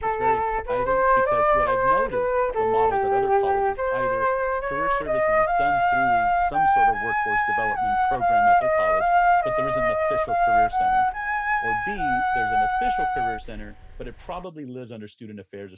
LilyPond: \new Staff \with { instrumentName = "flute" } { \time 4/4 \tempo 4 = 143 a'4. b'8 c''4 d''4 | c''4 b'4 a'4 g'4~ | g'4 c''2 cis''4 | dis''4 f''2~ f''8 g''8~ |
g''8 gis''2 fis''4 f''8~ | f''8 dis''4 f''4 dis''4.~ | dis''8 f''4 fis''4 gis''4.~ | gis''8 fis''2.~ fis''8 | }